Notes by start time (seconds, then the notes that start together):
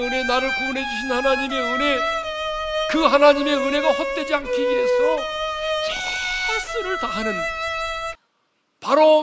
0.00 G5
0.75 G#5
1.48 E5
2.23 D#5
2.94 C#5
4.44 B4
5.17 D#5
5.91 F#5
6.66 E5